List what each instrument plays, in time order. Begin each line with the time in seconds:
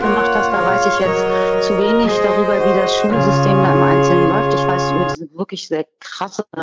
0.00 double bass A#3, trombone F4, violin C#5, clarinet F#5
0.50 double bass G#3, clarinet F5
1.03 double bass F#3, trombone A#4, clarinet D#5
1.81 violin A#4
2.05 double bass G#3, trombone G#4, violin C5
2.58 trombone F#4
3.09 double bass C#3, trombone F4, violin G#4, clarinet C#5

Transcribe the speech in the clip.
gemacht hast, da weiß ich jetzt zu wenig darüber, wie das Schulsystem da im Einzelnen läuft. Ich weiß über diese wirklich sehr krasse